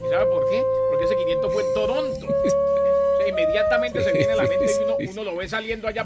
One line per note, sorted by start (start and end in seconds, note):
0.00 2.24 C5
2.24 3.32 C#5
3.32 3.88 D#5
3.91 5.03 C#5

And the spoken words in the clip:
¿Y sabe por qué? Porque ese 500 fue en Toronto. ¿eh? O sea, inmediatamente se viene a la mente y uno, uno lo ve saliendo allá